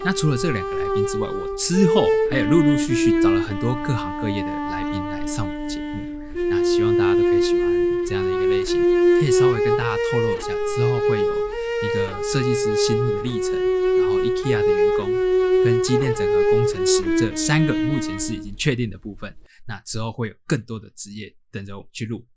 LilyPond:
\new Staff \with { instrumentName = "viola" } { \time 4/4 \tempo 4 = 104 g'2. a'4 | d'4 e'4 d'2~ | d'2. f'4~ | f'2 fis'4 f'4 |
fis'8 gis'8 ais'4 gis'2 | ais'4 gis'2 fis'4~ | fis'4 gis'4 fis'4. gis'16 a'16 | gis'4 fis'8 e'8 dis'2 | }